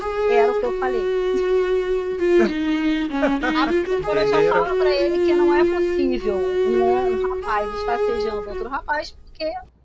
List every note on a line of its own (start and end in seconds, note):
0.00 0.62 G#4
0.65 2.19 F#4
2.19 2.47 F4
2.47 3.09 D#4
3.09 3.40 C#4
3.40 3.69 D#4
3.69 3.85 F4
3.85 4.01 F#4
4.03 4.64 G#4
4.66 4.97 F#4
4.97 6.19 F4
6.19 7.42 F#4
7.42 8.50 G#4
8.50 8.65 F#4